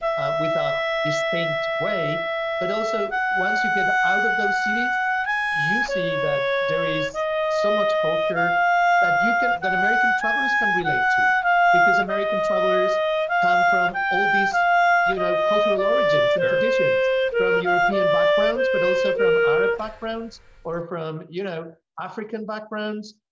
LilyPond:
\new Staff \with { instrumentName = "clarinet" } { \time 4/4 \tempo 4 = 97 e''1~ | e''4 fis''2.~ | fis''8 gis''4 cis''2 dis''8~ | dis''4. f''2 fis''8~ |
fis''8 gis''4 fis''4 f''4 dis''8~ | dis''4. f''4 g''4 f''8~ | f''8 dis''4 d''4 c''4. | ais'8 f''8 d''4 c''4 ais'4 | }